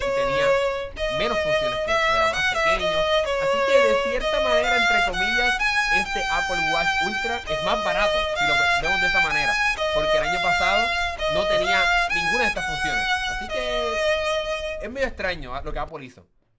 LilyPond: \new Staff \with { instrumentName = "violin" } { \time 4/4 \tempo 4 = 129 cis''2 dis''2 | e''4 fis''8 e''8 dis''4 cis''4~ | cis''4 dis''4 f''4 fis''4 | gis''4 g''2. |
dis''2 f''4 g''4 | gis''4 dis''4 f''2 | dis''4 f''4 gis''4 fis''4~ | fis''4 dis''2. | }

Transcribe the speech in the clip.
Y tenía menos funciones que esto. Era más pequeño. Así que de cierta manera, entre comillas, este Apple Watch Ultra es más barato. Si lo vemos de esa manera. Porque el año pasado no pues tenía ninguna de estas funciones. Así que es medio extraño lo que Apple hizo.